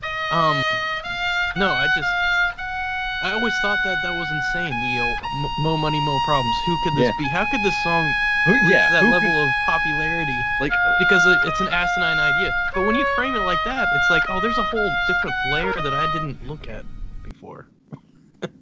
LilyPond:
\new Staff \with { instrumentName = "oboe" } { \time 4/4 \tempo 4 = 118 dis''2 f''4 fis''4 | f''4 fis''2.~ | fis''4~ fis''16 gis''4 ais''4.~ ais''16~ | ais''2~ ais''16 gis''4.~ gis''16~ |
gis''1~ | gis''4 f''4. dis''8 f''4~ | f''4 cis''4 dis''4 f''4 | dis''4 f''4 fis''8. ais'16 dis''4 | }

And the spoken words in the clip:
Um, no, I just, I always thought that that was insane. The uh, Mo Money Mo Problems. Who could this Yeah. be? How could this song Who, reach yeah, that level could- of popularity? like Because it's an asinine idea. But when you frame it like that, it's like, oh, there's a whole different layer that I didn't look at before.